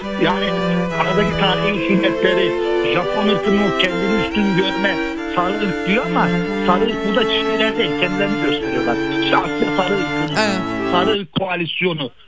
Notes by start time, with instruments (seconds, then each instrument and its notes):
0.00 cello G3, viola G4, violin B4 D5
0.46 cello F3
0.89 cello E3, viola G#4, violin E5
1.31 violin D5
1.73 cello A3, viola E4, violin C5
2.15 viola F4, violin A4
2.57 cello B3, violin D5
3.01 viola G4, violin G4
3.43 cello C4, viola E4, violin E5
3.88 violin A4 F5
4.30 cello C#4, violin A#4 G5
5.15 cello D4, violin A4 F5
6.02 cello F3, viola D4
6.46 cello G3
6.87 cello A3, viola C#4, violin E5
7.73 cello D3, viola D4, violin F5
8.59 cello C#3, viola E4, violin G5
9.43 cello D3, viola D4, violin F5
10.28 cello A2, viola C#4, violin E5
10.77 violin G4